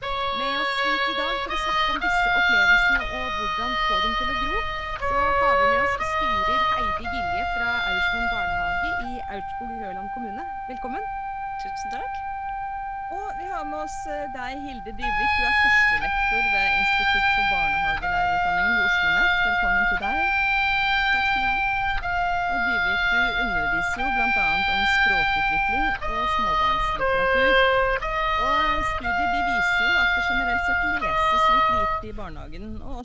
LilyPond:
\new Staff \with { instrumentName = "oboe" } { \time 4/4 \tempo 4 = 60 cis''4. dis''8 f''4 dis''4~ | dis''4 cis''4 dis''4 f''4~ | f''4 g''2.~ | g''2. gis''4 |
g''2 f''2 | g''2 f''2 | g''2 dis''4 c''4 | dis''4 f''2 dis''4 | }